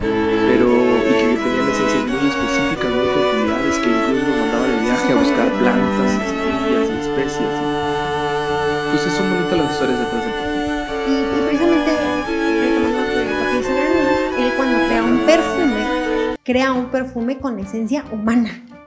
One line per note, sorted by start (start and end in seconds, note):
0.00 0.66 A2
0.00 0.70 C#4
0.00 0.69 E4
0.00 0.67 A4
0.67 1.36 A3
0.67 1.71 E4
0.67 1.38 A4
0.67 1.35 C#5
1.35 2.07 G#3
1.35 2.08 B4
1.35 2.04 E5
1.71 2.05 D#4
2.07 2.74 A#3
2.07 2.75 C#4
2.07 2.77 C#5
2.07 2.76 F#5
2.74 3.43 B3
2.74 3.44 F#4
2.74 3.81 B4
2.74 3.45 D5
3.44 4.13 C#4
3.44 4.14 E4
3.44 4.14 E5
3.81 4.83 A4
4.13 4.46 D4
4.13 6.21 D4
4.13 5.52 F#5
4.46 4.81 C#4
4.81 5.16 B3
4.81 6.19 B4
5.18 5.51 A3
5.51 6.20 G3
5.51 6.87 E5
6.19 6.89 A3
6.19 6.89 C#4
6.19 10.84 A4
6.87 10.17 D3
6.87 10.86 D4
6.87 11.53 F#5
10.18 10.86 D4
10.86 11.55 C#4
10.86 11.56 A4
10.86 12.24 D5
11.54 12.25 B3
11.54 12.25 D4
11.54 12.92 G#5
12.25 12.91 C#4
12.25 12.93 E4
12.25 13.28 A4
12.91 13.60 D4
12.91 14.66 F#4
12.91 13.26 F#5
13.26 13.62 B4
13.26 13.60 G#5
13.62 14.33 D#4
13.62 14.29 C5
13.62 14.31 A5
14.29 15.00 E4
14.29 14.98 B4
14.29 15.00 G#5
14.67 15.36 E4
14.99 15.68 A3
14.99 15.68 C#5
14.99 16.36 F#5
15.36 15.51 D#4
15.51 15.69 C#4
15.68 16.36 B3
15.68 16.36 D#4
15.68 16.03 B4
16.03 16.36 A4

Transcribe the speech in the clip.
pero y que tenían esencias muy específicas, muy peculiares, que incluso los mandaba de viaje se a buscar plantas y semillas y especias. Y, pues son bonitas las historias detrás del perfume. Y, y precisamente, retomando lo que hizo Grenouille, él cuando crea Ajá. un perfume, crea un perfume con esencia humana,